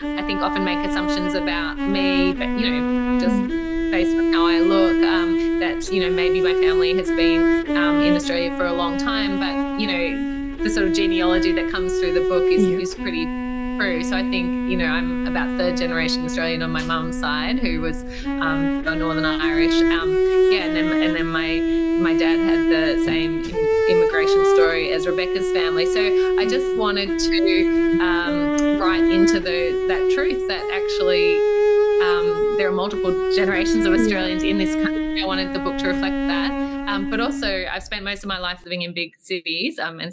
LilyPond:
\new Staff \with { instrumentName = "viola" } { \time 4/4 \tempo 4 = 51 d'4. cis'8 b4 e'4~ | e'4 fis'4 e'8 d'8 cis'4~ | cis'4 e'4 fis'4 b4~ | b2.~ b8 cis'8 |
dis'8 e'8 fis'8 dis'8 e'2 | a'8 g'8 fis'2 e'4 | d'8 e'8 fis'4 gis'2 | fis'8 e'8 dis'4 cis'2 | }